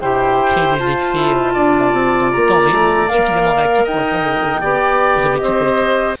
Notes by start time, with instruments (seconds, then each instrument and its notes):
0.00 bassoon E4, clarinet G4, oboe C5, flute G5
0.78 clarinet F4, bassoon F4, flute A5
1.15 bassoon E4
1.53 bassoon D4, oboe D5
1.93 bassoon C4
2.31 bassoon A#3, flute A#5
2.71 bassoon A3
3.08 bassoon A#3, clarinet A#4, flute F5
3.84 bassoon D#4, oboe D#5, flute G5
4.60 bassoon B3, clarinet G4, oboe D5
5.37 bassoon C4, oboe C5, flute D#5